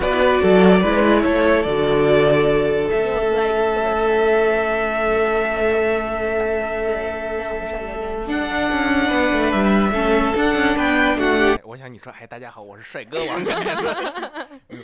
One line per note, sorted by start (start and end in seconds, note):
0.00 0.41 B3
0.00 0.83 F#4
0.00 0.41 B4
0.00 1.22 D5
0.41 0.83 F#3
0.41 0.80 A4
0.80 1.25 G#3
0.80 1.66 E4
0.80 1.22 B4
1.22 1.65 A3
1.22 9.07 A4
1.22 1.63 C#5
1.63 2.89 D3
1.63 2.90 F#4
1.63 2.87 D5
2.90 8.29 A3
2.90 8.26 C#4
2.90 8.27 E5
8.26 9.92 D4
8.26 8.70 D4
8.26 9.52 F#5
8.72 9.11 C#4
9.07 9.31 B3
9.07 9.89 B4
9.32 9.52 A3
9.52 9.91 G3
9.52 10.34 E5
9.91 10.33 A3
9.91 10.35 C#4
9.91 10.76 A4
10.35 11.57 D4
10.35 10.55 D4
10.35 10.77 F#5
10.55 10.76 C#4
10.76 11.15 B3
10.76 11.17 B4
10.76 11.18 G5
11.15 11.57 A3
11.15 11.38 F#4
11.15 11.57 F#5
11.38 11.57 G4